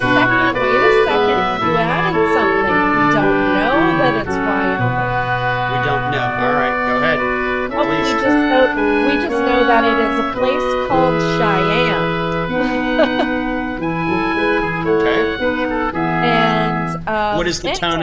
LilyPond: <<
  \new Staff \with { instrumentName = "oboe" } { \time 4/4 \tempo 4 = 113 b'8 cis''8 d''4 e''4. d''8 | cis''4 d''4 b'4 cis''4 | a'4 b'2~ b'8 d''8~ | d''2~ d''8 e''4 fis''8~ |
fis''8 gis''4 fis''4 e''4 dis''8~ | dis''8 e''2. fis''8~ | fis''2 gis''2 | fis''2 e''2 | }
  \new Staff \with { instrumentName = "oboe" } { \time 4/4 fis'4 b'2 a'8 gis'8 | a'2 g'2 | fis'1~ | fis'4. b'4 a'4.~ |
a'8 b'4 cis''2 b'8~ | b'1~ | b'2~ b'8 a'8 b'8 gis'8 | cis''4 b'8 a'8 gis'2 | }
  \new Staff \with { instrumentName = "clarinet" } { \time 4/4 d'8 e'8 fis'4 b4 e'4~ | e'4 d'2 e'4 | cis'4 b2.~ | b4. fis'4 e'4 d'8~ |
d'4. cis'2 fis'8~ | fis'8 gis'2. dis'8~ | dis'2 e'2~ | e'4 dis'4 b2 | }
  \new Staff \with { instrumentName = "tuba" } { \time 4/4 b,4 b8 a8 gis8 fis8 e4 | a8 g8 fis8 d8 g8 fis8 e8 cis8 | fis4 b,2. | b2~ b8 cis'4 d'8~ |
d'8 gis4 ais2 b8~ | b8 e2. b8~ | b2 e8 fis8 gis8 e8 | a4 b4 e2 | }
>>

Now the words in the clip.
second. Wait a second. You added something. We don't know that it's Wyoming. We don't know. All right, go ahead. Oh, please. we just know we just know that it is a place called Cheyenne. okay. And um, what is the tone